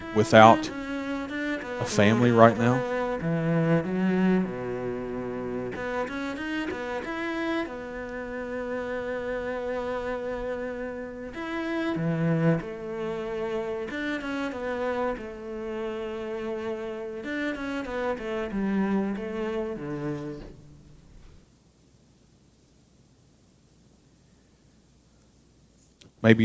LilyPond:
\new Staff \with { instrumentName = "cello" } { \time 4/4 \tempo 4 = 94 e'8 dis'8 cis'4 d'8 b8 gis8 ais8 | b4 e4 fis4 b,4~ | b,4 b8 cis'8 dis'8 b8 e'4 | b1~ |
b4.~ b16 e'4 e4 a16~ | a4.~ a16 d'8 cis'8 b4 a16~ | a2. d'8 cis'8 | b8 a8 g4 a4 d4 | }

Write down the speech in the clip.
without a family right now. Maybe